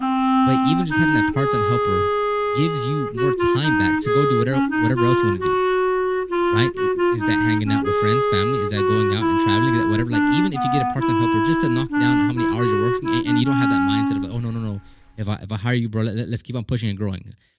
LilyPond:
\new Staff \with { instrumentName = "clarinet" } { \time 4/4 \tempo 4 = 134 c'2 dis'4 gis'4~ | gis'2. fis'8 f'8 | dis'4 gis'4 cis'8 dis'8 f'4 | fis'2 f'4 fis'8 f'8 |
dis'4 cis'8 gis'2 fis'8~ | fis'8 e'2 d'4 b8~ | b8 e'2 d'4 e'8 | fis'4 e'8 d'8 cis'2 | }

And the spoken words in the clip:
but even just having that part-time helper gives you more time back to go do whatever whatever else you want to do right? Is that hanging out with friends, family? Is that going out and traveling? Is that whatever? Like, even if you get a part time helper, just to knock down how many hours you're working, and, and, you don't have that mindset of like, oh no no no, if I if I hire you, bro, let, us keep on pushing and growing.